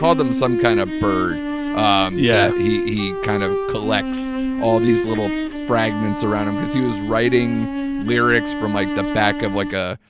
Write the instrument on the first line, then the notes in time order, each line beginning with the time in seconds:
viola
0.00 C4
0.45 F4
0.86 D#4
1.28 D4
2.10 F4
2.97 G4
3.81 C4
4.65 F4
5.06 D#4
5.52 D4
7.22 C#4
8.05 D4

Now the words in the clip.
called him some kind of bird. Um, Yeah. that he he kind of collects all these little fragments around him because he was writing lyrics from like the back of like a